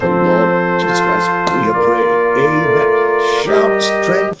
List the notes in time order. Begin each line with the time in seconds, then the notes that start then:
0.00 F3 C4 A4 C5
0.86 F4
1.73 A#3 A#4 D5
2.62 A3
3.45 G3 G4 D#5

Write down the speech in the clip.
the Lord Jesus Christ, we have prayed. Amen. Shout strength